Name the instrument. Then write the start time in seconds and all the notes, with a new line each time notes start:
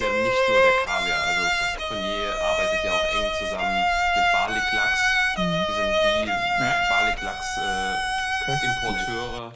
violin
0.00 C5
0.86 F5
1.79 D#5
3.58 F5
4.47 F#5
5.36 D#5
6.26 F5
7.17 F#5